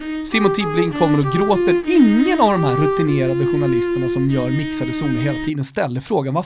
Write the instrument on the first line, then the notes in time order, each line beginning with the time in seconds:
viola
0.00 D#4
0.31 G4
0.60 G#4
0.92 D4
1.23 G4
1.53 F4
1.84 D#4
2.46 G4
3.06 F4
4.29 D#4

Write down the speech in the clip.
Simon Tibbling kommer och gråter. Ingen av de här rutinerade journalisterna som gör mixade zoner hela tiden ställer frågan vad